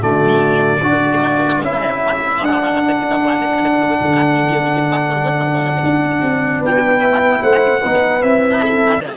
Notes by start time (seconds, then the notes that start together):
0.00 D3 A3 F#4 D5
0.81 D4 F#4 A4
1.61 C#4 E4 E5
2.41 D4 F#5
4.01 D3
5.83 D4
6.22 C4
6.60 B3 B4 G5
6.99 E4
7.42 A3 C5 F#5
7.80 B3 D#4 B4
8.20 C4 E4 E5
8.61 A4